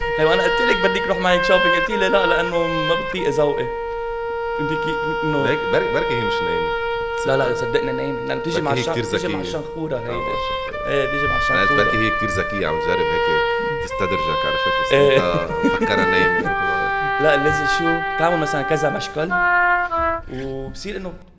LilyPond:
\new Staff \with { instrumentName = "oboe" } { \time 4/4 \tempo 4 = 95 ais'2 c''4 ais'4 | c''4 ais'2.~ | ais'1~ | ais'1 |
c''4 d''2. | ais'2 c''2~ | c''8 ais'8 a'4 g'2~ | g'2~ g'8 f'4 e'8 | }